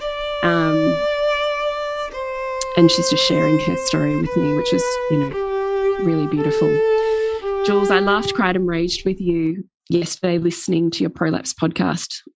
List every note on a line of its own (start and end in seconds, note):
0.00 2.11 D5
2.12 4.23 C5
4.25 5.30 B4
5.32 6.36 G4
6.36 7.40 A4
7.40 8.45 G4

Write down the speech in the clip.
Um, and she's just sharing her story with me, which is, you know, really beautiful. Jules, I laughed, cried, and raged with you yesterday listening to your prolapse podcast.